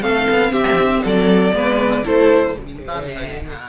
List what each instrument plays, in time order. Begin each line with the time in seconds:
0.00 cello A3, viola C4, violin A4 F5
0.30 cello B3
0.52 cello C4, violin G4 E5
1.04 cello F#3, violin A4 D5
1.52 cello G#3, viola B3, violin B4
2.04 cello A3, viola E4, violin A4 C5